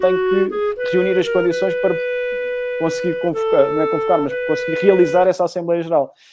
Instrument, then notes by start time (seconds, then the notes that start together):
clarinet
0.00 F#4
0.49 G#4
0.76 B4
1.24 A#4
1.48 B4
3.32 A4
4.28 B4